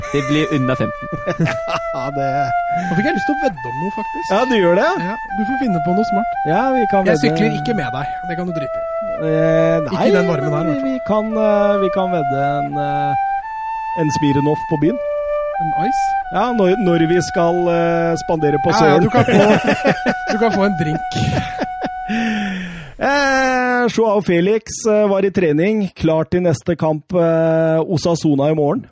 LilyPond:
\new Staff \with { instrumentName = "flute" } { \time 4/4 \tempo 4 = 85 d''2 e''4 f''4 | g''4 a''2~ a''8 g''8 | f''4 g''4 fis''2 | e''4 d''4 e''2 |
d''4 f''4 g''4 a''4~ | a''4 d''4 g''4 fis''4~ | fis''2 g''4 fis''4~ | fis''1 | }